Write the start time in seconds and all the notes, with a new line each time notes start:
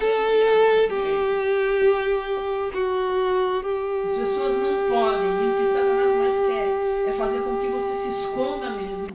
0.00 A4
0.89 G4
2.74 F#4
3.63 G4